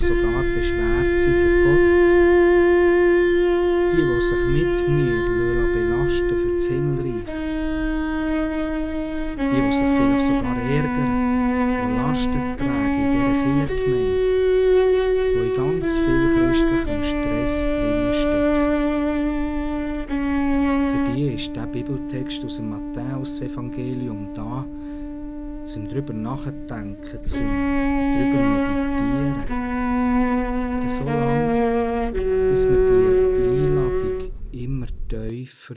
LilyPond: \new Staff \with { instrumentName = "viola" } { \time 4/4 \tempo 4 = 56 f'1~ | f'2~ f'8. dis'4~ dis'16~ | dis'8. cis'4 b2 cis'16~ | cis'8. fis'2 e'4 d'16~ |
d'2~ d'8. cis'4 d'16~ | d'1~ | d'4. cis'2 b8~ | b4 ais4 fis2 | }